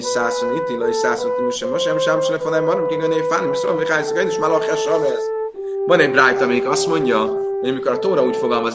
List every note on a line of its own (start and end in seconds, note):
0.01 0.80 B4
0.80 1.17 A4
1.17 1.56 B4
1.60 2.38 C5
2.38 3.95 B4
3.95 5.53 A4
5.54 7.89 G4
7.89 8.68 A4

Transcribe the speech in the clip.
szászon itt, löj szászon itt, most sem, sem sem sem nem van, ki gönné fáni, mi szólom, hogy és már a ez. Van egy brájt, amelyik azt mondja, hogy amikor a Tóra úgy fogalmaz,